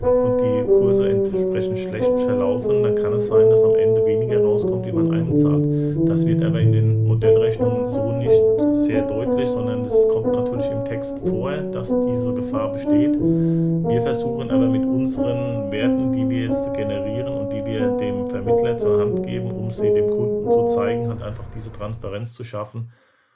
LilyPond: \new Staff \with { instrumentName = "tuba" } { \time 4/4 \tempo 4 = 91 b4 g4 fis4 b4 | gis4 a4. gis8 fis8 e8 | d4 e4 a,4 a8 b8 | cis'8 a8 d'8 cis'8 b4 a8 b8 |
cis'4 fis4 b4 cis'8 d'8 | e4 ais4 c'4 cis'4 | c'4 cis'2 b4 | ais8 gis8 fis4 gis4 ais4 | }